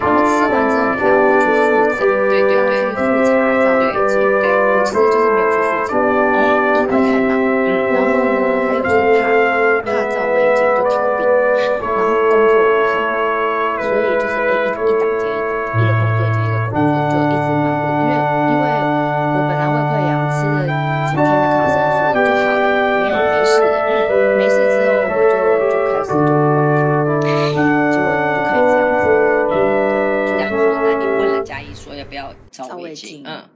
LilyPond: <<
  \new Staff \with { instrumentName = "trumpet" } { \time 4/4 \tempo 4 = 61 d''2. e''4 | d''4 c''4 d''4 e''4~ | e''4 f''4 e''4 d''4 | cis''2 b'4 cis''4~ |
cis''4 fis''2.~ | fis''4 g''8 a''4 g''4 fis''8 | e''2~ e''8 d''4. | fis''2 e''2 | }
  \new Staff \with { instrumentName = "horn" } { \time 4/4 a'4 g'8 a'8 b'4 c''4 | b'4 a'4 g'2~ | g'4 a'4 b'2 | a'2 b'4 a'4~ |
a'1~ | a'4. d''2~ d''8~ | d''4. cis''4 a'4.~ | a'4 b'2 a'8 g'8 | }
  \new Staff \with { instrumentName = "trombone" } { \time 4/4 f'8 e'8 d'4 g'2~ | g'8 f'8 e'4 d'4 c'4~ | c'2 b2 | e'1~ |
e'4 d'2.~ | d'4 e'8 fis'4 g'4 a'8~ | a'8 b'4 a'8 g'8 fis'4 e'8 | d'2. cis'4 | }
  \new Staff \with { instrumentName = "tuba" } { \time 4/4 d'8 c'8 b4 g4 c'4 | g4 a4 b4 c'4 | b4 a4 gis2 | a2 gis4 a4 |
a,4 d2.~ | d4. d'8 cis'8 b4 a8~ | a8 g4 a4 d4. | d'8 cis'8 b8 a8 g4 a4 | }
>>